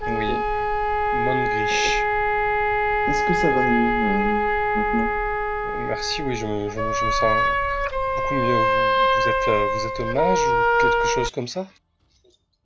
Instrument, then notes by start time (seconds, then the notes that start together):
oboe
0.00 G#4
6.76 C#5
7.91 C5
10.16 A#4